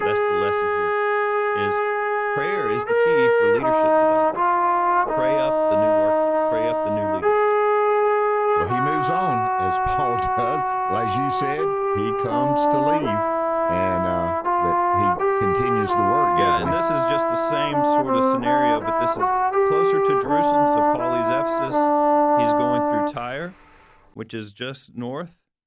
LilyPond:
\new Staff \with { instrumentName = "trombone" } { \time 4/4 \tempo 4 = 83 gis'1 | ais'4 dis'4 f'4 dis'4~ | dis'2 gis'2 | fis'1 |
g'4 d'4 e'2 | f'4 g'4 f'4 e'4~ | e'8 d'8 c'8 d'8 e'8 fis'8 g'4 | d'4 e'4 d'2 | }